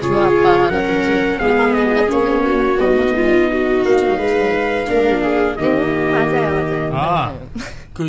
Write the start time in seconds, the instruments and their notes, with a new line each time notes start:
0.00 tuba C#3, viola F4 G#4, trumpet C#5
0.68 tuba F#3, viola C#4 A#4, trumpet F#5
1.38 tuba G#3, viola B3 G#4, trumpet F5
1.73 trumpet D#5
2.07 tuba A#3, viola C#4, trumpet C#5
2.44 viola F#4
2.79 tuba B3, viola D#4, trumpet D#5
3.15 viola F4
3.51 viola F#4
3.84 tuba A#3, trumpet F5
4.17 tuba G#3, viola B4
4.86 tuba A#3, viola D4 A#4
5.21 viola G#4
5.56 tuba D#3, viola A#3 G4, trumpet D#5